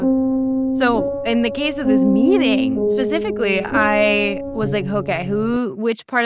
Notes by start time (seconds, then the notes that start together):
0.00 C4
0.94 C#4
1.83 C4
2.74 G#3
3.71 C#4
4.61 C#3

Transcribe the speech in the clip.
you. So in the case of this meeting specifically, I was like, okay, who, which part